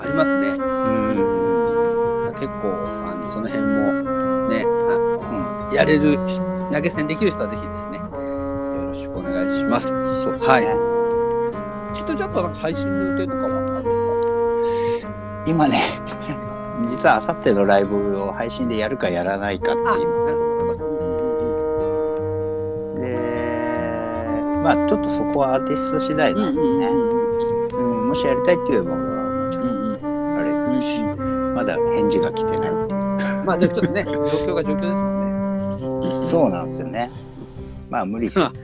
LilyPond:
\new Staff \with { instrumentName = "bassoon" } { \time 4/4 \tempo 4 = 52 cis'8 c'8 ais4 gis4 cis'8 c'8 | ais8 gis8 fis4 gis4 cis4 | cis'8 c'8 ais4 gis4 cis'8 c'8 | ais4 gis2.~ |
gis4 ais4 dis2 | dis'4 d'4 c'4 ais4 | b4 c'4 d'4 c'8 ais8 | a8 g8 f8 d8 g4 c4 | }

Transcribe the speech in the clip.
ありますね。うん結構あのその辺もねあの、うん。やれる投げ銭できる人はぜひですねよろしくお願いします。そうね。はい。チットチャットはなんか配信の予定とかはあるんですか？今ね実はあさってのライブを配信でやるかやらないかって今。なるほどなるほど。うんうんうんでまあちょっとそこはアーティスト次第うん。うんうんうんなんでね、うんもしやりたいって言えば俺はもちろうんうん。んあれすうんうんるし、まだ返事が来てないっていう、まあでもちょっとね 状況が状況ですもんね。そうなんですよねまあ無理せず、